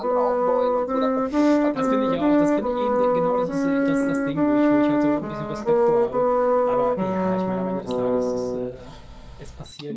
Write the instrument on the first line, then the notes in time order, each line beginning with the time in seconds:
bassoon
0.00 B3
0.86 C4
1.31 D4
1.74 C4
2.19 D4
2.61 B3
3.47 C#4
4.34 D4
5.21 G#3
5.64 A#3
6.11 B3
6.96 F#3
7.83 B2